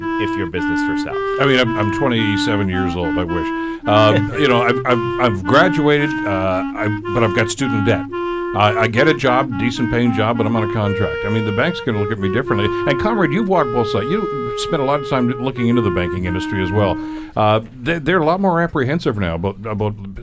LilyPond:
\new Staff \with { instrumentName = "clarinet" } { \time 4/4 \tempo 4 = 111 e'4 d'4 g'4 e'4 | d'4 c'8 d'8 e'4 d'4 | g'4 f'4 d'4 dis'4 | cis'8 dis'8 f'4 cis'4 f'4 |
fis'8 f'8 dis'8 cis'8 dis'8 c'8 cis'8 f'8 | ais'2 gis'8 fis'8 f'4~ | f'4 gis'2.~ | gis'8. fis'16 f'4 dis'2 | }